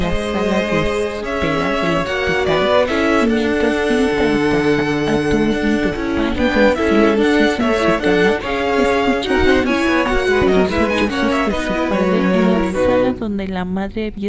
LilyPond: <<
  \new Staff \with { instrumentName = "violin" } { \time 4/4 \tempo 4 = 146 dis''2. e''4~ | e''4 fis''4 d''4 e''4 | fis''1~ | fis''2.~ fis''8 g''8~ |
g''8 e''4 fis''4 e''4 fis''8~ | fis''8 f''2 fis''4 gis''8~ | gis''8 fis''4 dis''8 e''8 gis''8 fis''8 e''8 | dis''4 cis''2 b'4 | }
  \new Staff \with { instrumentName = "violin" } { \time 4/4 c''2. cis''4~ | cis''2 b'4 a'4~ | a'1~ | a'2.~ a'8 b'8~ |
b'8 a'2 cis''4 a'8~ | a'8 cis''2 ais'8 c''8 cis''8~ | cis''4 b'8 ais'8 b'4 cis''4 | b'2 ais'4 fis'4 | }
  \new Staff \with { instrumentName = "viola" } { \time 4/4 gis'1~ | gis'4 fis'2 e'4 | d'1~ | d'2~ d'8 e'4 d'8~ |
d'8 e'4 d'4 a'8 e'8 d'8~ | d'8 gis'2 fis'4 e'8~ | e'8 fis'4. e'8 dis'8 cis'4 | dis'8 e'8 fis'8 cis'8 fis'8 e'8 dis'4 | }
  \new Staff \with { instrumentName = "cello" } { \time 4/4 gis2. cis'4~ | cis'4 ais4 b4 cis'4 | d'2 d2~ | d4. d'4 cis'4 b8~ |
b8 cis'4 d'4 a4 d'8~ | d'8 cis'2 dis'4 cis'8 | b8 ais8 gis8 fis8 gis4 ais4 | b4 fis2 b,4 | }
>>